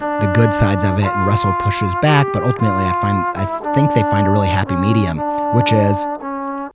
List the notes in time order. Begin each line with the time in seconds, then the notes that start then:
0.00 D4
1.03 F4
2.05 G4
2.58 F4
3.35 E4
3.62 D4
4.65 C#4
5.16 D4
6.21 C#4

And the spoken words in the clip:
the good sides of it, and Russell pushes back. But ultimately, I find I think they find a really happy medium, which is